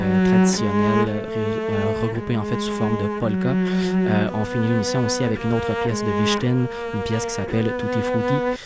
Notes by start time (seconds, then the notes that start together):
0.00 F#3
0.56 G#3
1.07 A3
2.16 G#3
3.22 F#3
4.28 B3
5.36 A#3
5.89 G#3
6.41 A#3
7.51 B3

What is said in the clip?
traditionnelles regroupées en fait sous forme de polka. On finit l'émission aussi avec une autre pièce de Vichten, une pièce qui s'appelle Tutti Frutti.